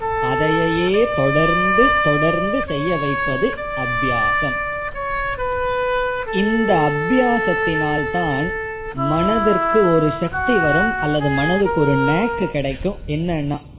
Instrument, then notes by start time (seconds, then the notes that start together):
oboe
0.00 A4
0.92 D5
2.66 C#5
3.56 D5
4.94 C#5
5.37 B4
6.26 A4
8.96 E4
10.31 F#4
11.19 G#4
11.64 A#4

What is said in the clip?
அதையே தொடர்ந்து தொடர்ந்து செய்ய வைப்பது அபியாசம். இந்த அபியாசத்தினால் தான் மனதிற்கு ஒரு சக்தி வரும் அல்லது மனதுக்கு ஒரு நேக்கு கிடைக்கும். என்னன்னா